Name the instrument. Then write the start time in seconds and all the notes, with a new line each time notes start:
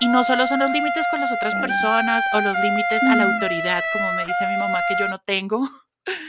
trumpet
0.00 F5
1.68 G5
2.53 F5
3.39 E5
4.27 F5